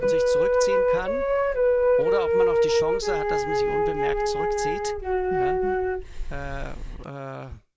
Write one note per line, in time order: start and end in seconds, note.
0.00 1.00 B4
1.04 1.54 C#5
1.54 2.03 B4
2.03 3.01 A#4
3.01 5.01 G#4
5.01 6.01 F#4